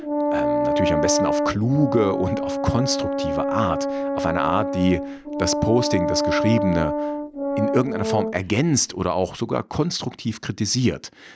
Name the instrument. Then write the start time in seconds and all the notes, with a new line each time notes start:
horn
0.00 D4
1.58 C#4
5.24 D4
7.33 C#4
7.83 A3